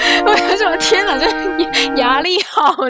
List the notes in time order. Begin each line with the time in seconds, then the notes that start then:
0.00 D4 F4 A#4 F5
0.57 D#4 G5
1.69 D#3 C#4